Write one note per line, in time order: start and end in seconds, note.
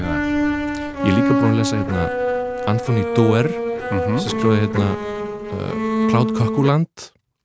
0.00 0.94 D4
0.94 1.89 C#4
1.90 2.85 B3
2.85 3.79 A#3
3.79 4.26 B3
4.27 4.75 A3
4.77 5.71 G#3
5.71 6.66 A3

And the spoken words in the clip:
hugan? Ég er líka búin að lesa hérna Anthony Doerr Mm sem skrifaði hérna uh, Cloud Cuckooland